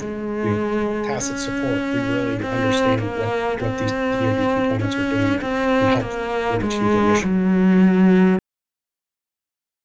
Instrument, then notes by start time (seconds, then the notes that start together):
cello
0.00 G#3
1.19 C#4
2.42 C4
2.98 A#3
3.60 C4
4.79 C#4
5.41 C4
6.00 A#3
6.62 G#3
7.23 F#3